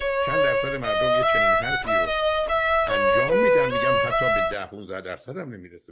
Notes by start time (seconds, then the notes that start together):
0.00 C#5
0.83 D#5
1.22 E5
1.63 F#5
1.86 E5
2.05 D#5
2.48 E5
2.88 C#5
3.29 B4
3.70 C#5
4.10 E5